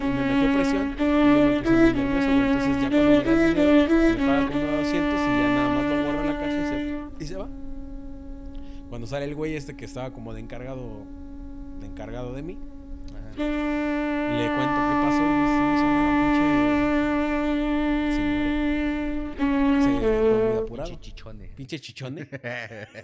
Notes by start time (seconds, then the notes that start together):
0.00 C#4
0.98 D4
1.64 E4
1.94 C#4
2.90 D4
3.25 E4
3.55 D4
3.87 E4
4.17 C#4
4.52 D4
7.08 C#4
13.37 D4
19.39 C#4
20.01 A3